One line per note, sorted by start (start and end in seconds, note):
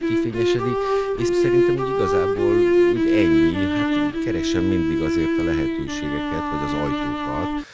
0.01 0.30 E4
0.33 0.58 F4
0.58 1.17 G4
1.19 1.77 F4
1.77 2.36 G4
2.37 2.95 F4
2.95 3.53 E4
3.53 4.12 D4
4.13 5.87 E4
5.87 7.63 D4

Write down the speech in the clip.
kifényesedik. És szerintem úgy igazából úgy ennyi, hát keresem mindig azért a lehetőségeket, vagy az ajtókat,